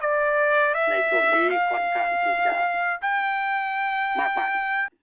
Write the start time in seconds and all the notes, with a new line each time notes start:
0.00 D5
0.74 E5
1.50 F5
3.01 G5